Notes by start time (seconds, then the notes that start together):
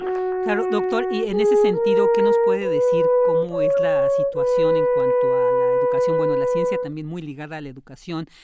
0.00 F#4
1.30 G#4
1.73 A#4
2.61 B4
3.50 C#5
4.34 B4